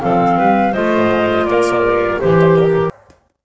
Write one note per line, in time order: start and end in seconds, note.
0.00 0.38 F3
0.00 0.73 C4
0.00 0.37 A4
0.00 0.73 F5
0.37 0.75 G3
0.37 0.72 B4
0.72 1.44 A3
0.72 2.20 F4
0.72 1.45 C5
0.72 1.46 D#5
1.44 2.17 A#3
1.44 2.21 A#4
1.44 2.19 D5
2.20 2.90 E3
2.20 2.90 G4
2.20 2.56 C5
2.56 2.90 A#4